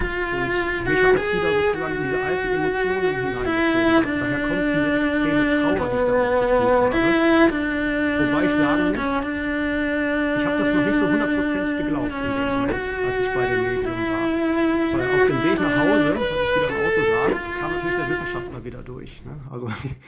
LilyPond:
\new Staff \with { instrumentName = "cello" } { \time 4/4 \tempo 4 = 104 f'4. fis'8 gis'4 fis'4~ | fis'2 e'4 d'4~ | d'2 b2 | e'4 d'2~ d'8 cis'8 |
d'1~ | d'4 cis'4 fis'2 | e'2 fis'8 e'8 d'4 | b'4 a'4 f'2 | }